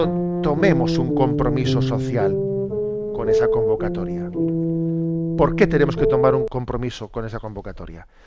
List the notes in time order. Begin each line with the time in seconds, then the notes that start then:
0.01 F3
0.56 E3
1.07 D3
1.64 C3
2.17 G3
2.69 G#3
3.25 A3
3.78 F3
4.34 E3
5.96 A3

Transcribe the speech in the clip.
tomemos un compromiso social con esa convocatoria. ¿Por qué tenemos que tomar un compromiso con esa convocatoria?